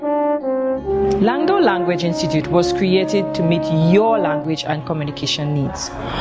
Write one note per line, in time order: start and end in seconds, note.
0.01 0.41 D4
0.41 0.81 C4
0.84 1.21 G4
1.21 2.02 F4
2.02 2.42 D#4
2.43 2.83 F4
2.83 4.05 D#4
4.05 4.44 D4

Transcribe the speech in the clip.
Lando Language Institute was created to meet your language and communication needs.